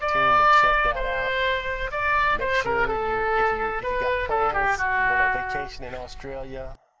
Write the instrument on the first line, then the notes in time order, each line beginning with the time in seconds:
oboe
0.00 D5
0.94 C5
1.91 D5
2.40 C5
2.64 A#4
2.87 A4
3.82 B4
4.29 A4
4.53 G4
4.77 F#4